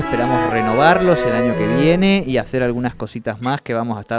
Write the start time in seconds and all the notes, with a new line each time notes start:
0.00 C#4 E4 E5 G#5
0.26 B3 D#5
0.48 A#3 F#4 C#5 F#5
0.78 E5
1.02 B3 B4 D#5
1.51 E3 G#4 C#5